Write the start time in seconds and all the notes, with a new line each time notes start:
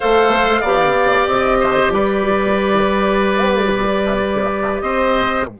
0.00 A3 A4 C5 F5
0.61 B3 G4 D5
1.27 C4 D#5
1.60 C5
1.91 G3 B4 D5
4.80 C4 C5 D#5